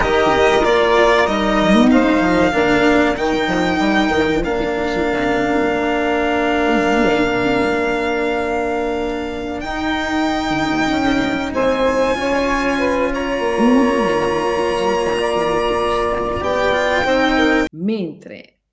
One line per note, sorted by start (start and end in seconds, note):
0.00 0.63 D#3
0.00 0.61 G4
0.00 1.87 A#4
0.00 0.64 D#5
0.63 1.26 A#3
0.63 1.27 F4
0.63 1.26 D5
1.26 1.89 G3
1.26 2.52 D#4
1.26 1.89 D#5
1.90 2.19 G#3
1.90 2.51 C5
1.90 3.16 F5
2.19 2.51 F3
2.51 3.16 A#3
2.51 3.15 D4
2.51 11.51 A#4
3.16 3.46 D#3
3.16 4.42 D#4
3.16 4.42 G5
3.46 3.78 F3
3.78 4.08 G3
4.08 4.40 D#3
4.43 9.62 A#3
4.43 9.64 D4
4.43 9.60 F5
9.60 10.88 D#4
9.60 12.14 D#4
9.60 11.50 G5
10.89 11.52 C#4
11.53 12.15 C4
11.53 12.16 C5
11.53 13.12 G#5
12.14 13.39 C#4
12.14 16.40 F4
12.14 12.78 C#5
12.78 13.10 B4
13.12 15.18 C#5
13.12 16.43 A#5
13.39 16.39 A#3
15.18 17.04 D5
16.40 17.04 B3
16.40 16.72 G4
16.40 17.67 G5
16.72 17.04 F4
17.04 17.67 C4
17.04 17.67 D#4
17.04 17.35 C5
17.36 17.67 A#4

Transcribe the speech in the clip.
è la complessità, l'uno nella molteplicità e la molteplicità nell'uno. E così è il divino, in una visione naturale delle cose. Uno nella molteplicità, la molteplicità nell'uno. Mentre